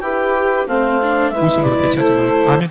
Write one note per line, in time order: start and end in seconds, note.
0.00 0.66 E4
0.00 0.67 G4
0.00 0.67 B4
0.00 0.65 G5
0.67 1.30 A3
0.67 1.00 C4
0.67 1.32 C5
0.67 1.30 F5
1.02 1.34 D4
1.30 1.96 G#3
1.30 2.60 E4
1.30 1.97 B4
1.30 1.62 E5
1.62 1.95 D5
1.97 2.60 A3
1.97 2.60 A4
1.97 2.60 C5